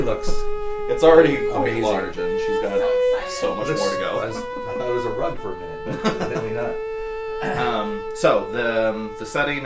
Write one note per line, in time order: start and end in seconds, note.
0.00 2.14 G#4
2.15 2.66 A4
2.66 3.19 B4
3.19 4.26 C#5
4.28 5.35 B4
5.36 9.64 A4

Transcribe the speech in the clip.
looks. It's already quite Amazing. large, and she's got So excited. so much looks- more to go. I, was- I thought it was a rug for a minute, but evidently not. um, so the um, the setting